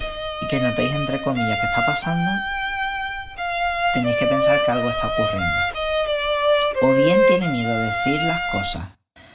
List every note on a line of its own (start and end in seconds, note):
0.00 1.35 D#5
1.35 2.01 F5
2.01 3.36 G5
3.37 4.04 F5
4.04 4.71 D5
4.71 5.37 D#5
5.37 5.71 F5
5.74 6.06 D#5
6.06 6.74 D5
6.74 7.41 C5
7.41 8.76 F5